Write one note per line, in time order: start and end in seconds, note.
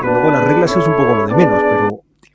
0.00 0.66 B3
0.00 0.66 D4
0.00 0.31 F#4
0.00 0.65 B4
0.36 0.67 G#4
0.65 1.29 C#4
0.65 1.28 E4
0.65 1.29 A4
0.65 1.28 C#5
1.29 1.90 B3
1.29 1.90 D4
1.29 1.90 G#4
1.29 1.90 D5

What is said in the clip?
Y luego las reglas es un poco lo de menos, pero